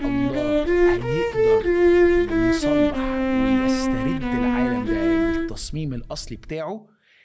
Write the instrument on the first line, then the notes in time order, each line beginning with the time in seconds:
viola
0.00 C#4
0.34 D4
0.66 F4
1.02 A#4
1.33 A4
1.63 F4
2.29 E4
2.61 D4
2.93 C4
4.20 B3
4.86 E4